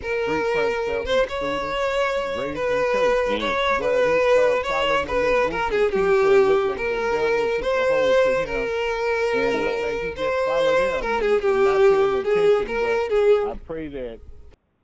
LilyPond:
\new Staff \with { instrumentName = "violin" } { \time 4/4 \tempo 4 = 142 ais'2~ ais'8 c''8 cis''4~ | cis''2 b'2 | cis''4 b'2 cis''4 | b'4 ais'8 gis'8 g'2 |
ais'2 c''2 | ais'1 | c''2 ais'8 gis'8 g'4~ | g'4 gis'4 ais'4 gis'4 | }